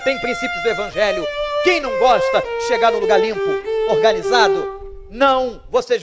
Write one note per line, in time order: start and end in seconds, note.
0.00 0.90 F5
0.92 1.21 D#5
1.21 1.81 D5
1.84 2.44 C5
2.44 3.01 A#4
3.01 3.31 A4
3.34 3.64 G4
3.65 4.21 A4
4.21 4.81 G4